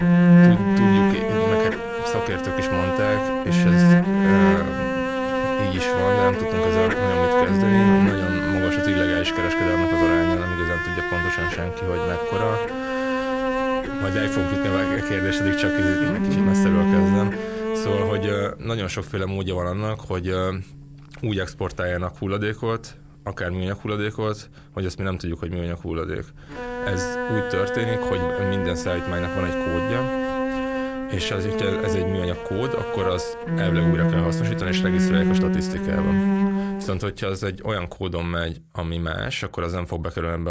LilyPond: \new Staff \with { instrumentName = "cello" } { \time 4/4 \tempo 4 = 52 f8 g8 a8 ais8 c'4 f8 g8 | c'4 b8 a8 b8 g8 d'4 | e'4 f'4 ais4 c'4 | cis'4 d'4 g4 a4 |
d1~ | d2. b4~ | b4 c'2 a4 | ais4 e4 fis4 g4 | }